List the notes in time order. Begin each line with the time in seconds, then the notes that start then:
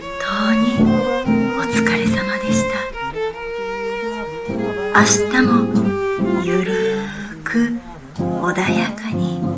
0.00 C#5
0.86 C5
1.24 A#4
2.08 C5
2.92 A#4
3.13 A4
3.33 A#4
4.56 G#4
5.83 G4
6.25 F4
6.45 G4
6.64 A4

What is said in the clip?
当にお疲れ様でした。明日もゆるく穏やかに